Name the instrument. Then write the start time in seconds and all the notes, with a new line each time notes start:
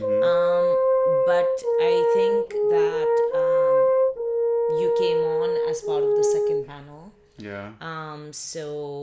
horn
0.00 C5
1.62 A#4
2.50 G#4
2.90 A#4
3.30 C5
4.16 A#4
5.82 G#4